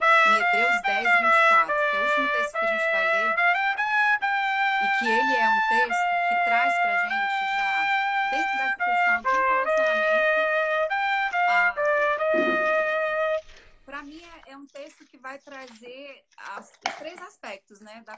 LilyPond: \new Staff \with { instrumentName = "trumpet" } { \time 4/4 \tempo 4 = 143 e''4 f''4 g''8 f''8 e''4 | d''2 e''2 | f''8 g''8 gis''4 g''2 | a''2 f''2~ |
f''4 g''2.~ | g''4 f''4 c''4 dis''4~ | dis''2 g''4 f''4 | d''4 dis''2. | }